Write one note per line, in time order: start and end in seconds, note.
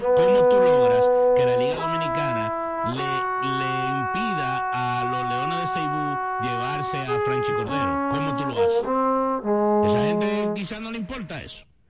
0.00 1.76 B3
1.78 2.96 E4
2.97 7.07 F#4
7.07 7.66 G#4
7.67 8.54 C#4
8.54 8.83 A#3
8.84 9.42 C4
9.42 10.60 G#3